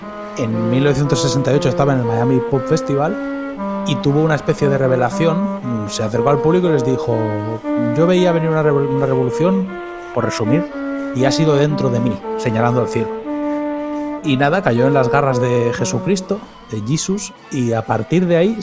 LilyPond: \new Staff \with { instrumentName = "bassoon" } { \time 4/4 \tempo 4 = 118 gis4 f4 e4 f4 | ais4 c'4 cis'4 g4 | gis4 g8 f8 g4 gis4 | ais4 dis4 dis'4 d'4 |
dis'4 ais2 f'4 | e'8 d'8 cis'4 d'4 g4 | a2 d'2 | gis4 ais4 b4 fis4 | }